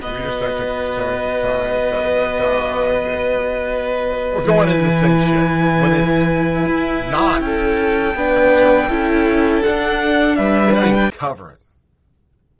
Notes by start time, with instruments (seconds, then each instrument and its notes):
0.00 cello B3, viola F#4, violin B4 D#5
4.44 cello E3, viola E4, violin G#5
6.66 cello E4
7.40 cello C#4, violin A4 G5
8.14 cello B3, viola D4, violin B4
8.88 cello C#4, viola E4, violin A4
9.62 viola D4, cello D4, violin F#5
10.35 cello G3, violin B4 E5
10.75 violin F#5
10.93 violin G5